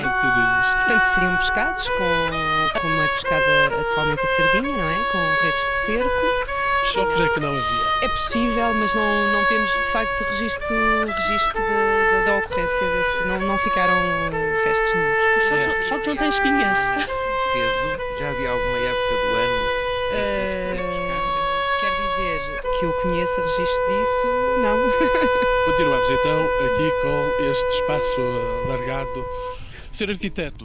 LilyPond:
\new Staff \with { instrumentName = "oboe" } { \time 4/4 \tempo 4 = 65 fis'2 b'8 dis''8 cis''8 c''8 | ais'8 c''8 cis''4. b'8 cis''8 ais'8 | dis''4 cis''2~ cis''8 d''8 | e''8 a'4 b'4 cis''4 a'8~ |
a'4. g'4 c''4 b'8~ | b'2~ b'8 cis''4.~ | cis''8 b'2.~ b'8~ | b'1 | }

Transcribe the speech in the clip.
Ai, tadinhos. Portanto, seriam pescados com, como é pescada atualmente a sardinha, não é? Com redes de cerco. Chocos é que não havia? É possível, mas não, não temos de facto registro, registro da, da, da ocorrência desse, não, não ficaram eh, restos nenhums. Os chocos, é. chocos não têm espinhas. Defeso, já havia alguma época do ano Uh, quer dizer que eu conheça registro disso? Não. Continuamos então aqui com este espaço alargado. Ser arquiteto,